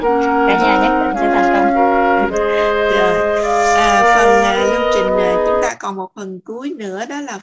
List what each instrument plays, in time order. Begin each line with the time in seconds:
0.00 bassoon A#3, clarinet C#4, oboe A#4, flute F#5
0.57 bassoon C4, clarinet D#4
1.13 bassoon C#4, clarinet F4, oboe G#4, flute F5
1.72 clarinet F#4, oboe A#4
2.29 bassoon G#3, clarinet G#4, oboe C5, flute D#5
3.42 oboe D5, flute F5
3.97 bassoon A#3, clarinet A#4
4.54 bassoon B3, oboe D#5, flute D#5
5.11 oboe D#4, clarinet G#4